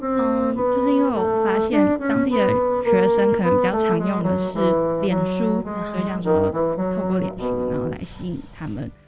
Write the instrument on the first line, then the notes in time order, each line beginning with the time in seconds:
bassoon
0.00 C4
0.55 B3
1.14 A3
1.70 D4
1.99 C#4
2.30 B3
2.84 A#3
3.42 B3
3.71 A3
3.98 G#3
4.22 F#3
4.54 E3
5.09 F#3
5.64 G#3
6.24 D#3
6.52 E3
6.76 F#3
7.37 B2